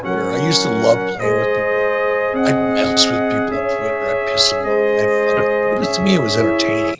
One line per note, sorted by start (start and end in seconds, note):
0.00 1.20 F#3
0.00 1.15 C#4
0.00 1.19 F#5
0.07 1.19 A#4
1.19 2.32 G#3
1.19 6.95 G#4
1.19 2.34 C5
1.19 2.34 D#5
2.32 3.48 C4
2.32 3.50 D#5
2.32 3.50 F#5
3.50 4.63 C#4
3.50 4.65 C#5
3.50 4.63 E5
4.63 5.79 G#3
4.63 5.79 C5
4.63 5.79 D#5
5.79 6.37 C#4
5.79 6.95 C#5
5.79 6.95 E5
6.37 6.95 E4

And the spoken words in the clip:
twitter i used to love playing with people i'd mess with people on twitter i'd piss them off i have fun with it but it was to me it was entertaining